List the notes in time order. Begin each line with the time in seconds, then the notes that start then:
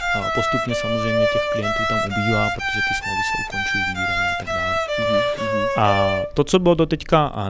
0.00 F5
0.21 E5
0.69 D5
1.62 E5
2.10 F5
2.59 G5
3.02 A5
3.51 G5
3.94 F5
4.46 E5
4.87 D5
5.37 C#5
5.84 D5